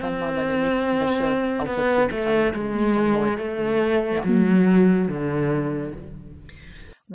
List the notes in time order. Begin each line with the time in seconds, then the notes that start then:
0.00 C4
1.66 B3
2.11 A3
2.54 G#3
3.37 A3
4.24 F#3
5.08 D3